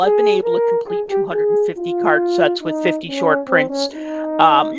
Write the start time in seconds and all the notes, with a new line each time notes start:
0.02 G#4
0.42 A#4
0.86 G#4
1.08 G4
1.31 G#4
1.75 F4
2.60 D#4
3.06 C#4
3.46 C4
3.67 C#4
3.92 D#4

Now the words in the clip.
I've been able to complete 250 card sets with 50 short prints. Um,